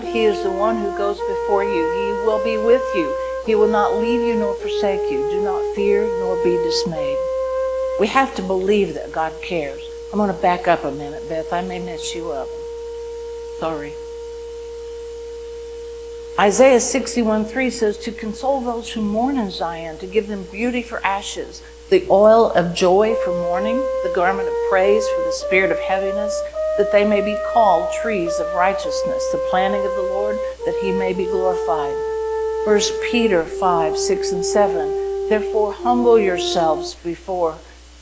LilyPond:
\new Staff \with { instrumentName = "horn" } { \time 4/4 \tempo 4 = 52 f'4 ais'4 c''4 ais'4 | gis'4 ais'4 c''4 ais'4~ | ais'1~ | ais'1~ |
ais'1 | c''4 ais'8 c''8 d''4 dis''4~ | dis''8 d''8 c''4. ais'8 a'4~ | a'4 g'2 f'4 | }